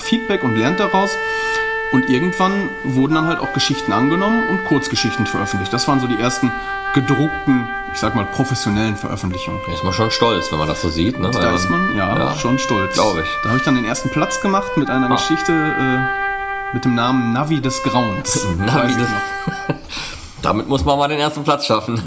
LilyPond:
\new Staff \with { instrumentName = "oboe" } { \time 4/4 \tempo 4 = 97 a'1~ | a'4 f'8 g'8 a'2 | g'1~ | g'2. c''4~ |
c''2 d''2 | c''4 d''4. c''4 b'8 | g'1~ | g'8 c''4 b'8 g'2 | }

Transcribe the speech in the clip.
Feedback und lernt daraus. Und irgendwann wurden dann halt auch Geschichten angenommen und Kurzgeschichten veröffentlicht. Das waren so die ersten gedruckten, ich sag mal, professionellen Veröffentlichungen. Da ist man schon stolz, wenn man das so sieht. Ne? Da ist man, ja, schon stolz. Glaube ich. Da habe ich dann den ersten Platz gemacht mit einer Ah. Geschichte äh, mit dem Namen Navi des Grauens. Na, Weiß wie ich das, noch. damit muss man mal den ersten Platz schaffen.